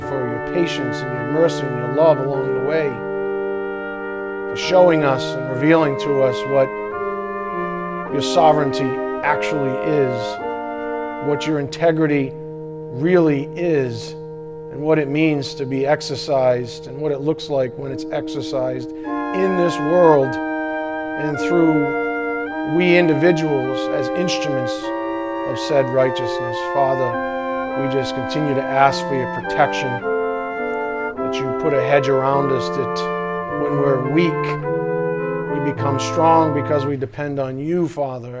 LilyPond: <<
  \new Staff \with { instrumentName = "trumpet" } { \time 4/4 \tempo 4 = 52 a'2 ais'2~ | ais'4 c''4 d''4 dis''4 | f''2 g''2~ | g''1~ |
g''8 gis''4 g''4 f''4 g''8~ | g''4. ais''4 a''4 g''8~ | g''4 a''8 g''8 f''4 e''4 | d''4. c''8 b'4 a'4 | }
  \new Staff \with { instrumentName = "horn" } { \time 4/4 fis'2 g'2~ | g'4 gis'2 g'4 | c''4 ais'2.~ | ais'1~ |
ais'1~ | ais'8 c''4 cis''4 c''4.~ | c''4. b'8 a'4 g'8 c''8 | a'4 b'8 a'8 gis'4 e'4 | }
  \new Staff \with { instrumentName = "trombone" } { \time 4/4 d'1 | dis'2 f'4 dis'4~ | dis'4 d'4 dis'2~ | dis'1~ |
dis'8 f'4 dis'4 ais4 dis'8~ | dis'8 g'2~ g'8 f'4 | e'4. d'8 c'8 d'8 e'4 | f'2 b8 c'16 d'16 c'4 | }
  \new Staff \with { instrumentName = "tuba" } { \time 4/4 d2 g2 | dis4 gis4 g8 f8 c'4 | gis4 ais4 dis2~ | dis2.~ dis8 dis'8~ |
dis'8 d'4 dis'4 d'4 dis'8~ | dis'4. e'4 f'4 c'8~ | c'4 f8 g8 a8 b8 c'8 a8 | f4 d4 e4 a,4 | }
>>